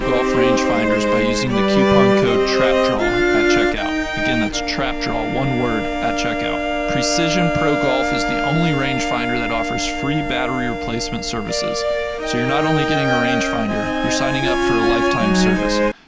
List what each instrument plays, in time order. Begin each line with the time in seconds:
0.00 cello C4, viola D#4, violin G4 C5
0.73 cello G#3, violin C5
1.46 cello G3, viola G4, violin B4 D5
2.25 cello C4, violin C5 D#5
2.98 cello D4, viola F4, violin A#4 F5
3.75 viola D#4, cello D#4, violin G5
4.51 cello A#3, viola D4, violin F5
11.45 viola A#4, violin D5
12.17 cello D#4, violin D#5 G5
12.94 cello C#4
13.67 cello C4, viola D#4, violin G#5
14.42 cello C#4, viola F4, violin C#5
15.18 cello F#3, viola D#4
15.56 cello G#3, violin C5